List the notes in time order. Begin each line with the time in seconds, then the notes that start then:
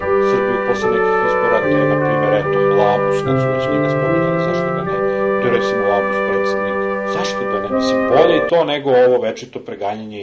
0.00 G3 G4 B4 D5
0.79 F#3 A4
1.21 B4
1.59 D3 G4 C5
1.99 F#4
2.42 G3 G4 B4
3.25 C3 C5 E5
3.65 D3
4.06 E3
4.45 F3
4.85 G3 B4 D5
7.69 C4 C5 D#5
8.11 A#3 D5